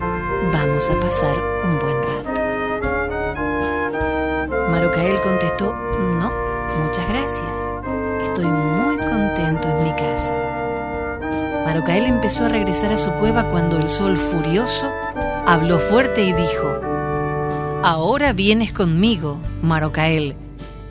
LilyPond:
<<
  \new Staff \with { instrumentName = "trumpet" } { \time 4/4 \tempo 4 = 107 c''2 d''2 | dis''4 f''8 fis''8 gis''4 g''4 | f''4 dis''4 d''2~ | d''2 c''4 f''4 |
g''4 f''2. | g''4 a''4 fis''2~ | fis''4. g''8 a''4 g''8 fis''8 | e''2 d''2 | }
  \new Staff \with { instrumentName = "horn" } { \time 4/4 a'8 ais'8 c''4. ais'4. | gis'2 ais'2 | c''2 ais'2~ | ais'2 a'4 ais'4~ |
ais'1~ | ais'4 c''4 a'2~ | a'2. d''4~ | d''4 cis''4 a'2 | }
  \new Staff \with { instrumentName = "trombone" } { \time 4/4 f'1 | dis'4 cis'8 dis'8 f'4 dis'4 | c'4 f'2.~ | f'2 dis'4 f'4 |
dis'4 d'2. | dis'8 d'8 dis'4 d'2~ | d'2 e'4 d'4 | b'4 a'8 g'8 fis'2 | }
  \new Staff \with { instrumentName = "tuba" } { \time 4/4 f8 g8 a8 f8 ais2 | c'4 cis'4 d'4 dis'4 | a2 ais2~ | ais2 c'4 d'4 |
dis'4 ais2. | dis'8 d'8 c'4 d'4 d4~ | d4 d'4 cis'4 b8 a8 | g4 a4 d2 | }
>>